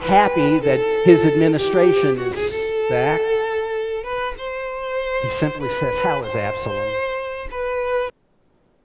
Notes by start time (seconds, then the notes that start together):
0.00 B4
0.61 A4
1.57 G4
2.17 F#4
2.35 G#4
2.50 A4
4.03 B4
4.38 C5
5.60 B4
6.23 C5
7.51 B4